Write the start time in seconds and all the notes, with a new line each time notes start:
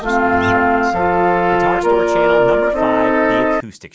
0.00 A3 C4 F4 F5
0.92 F3 F4 A4
1.82 A#3 A#4 D5
2.71 C4 D#4 A4 D#5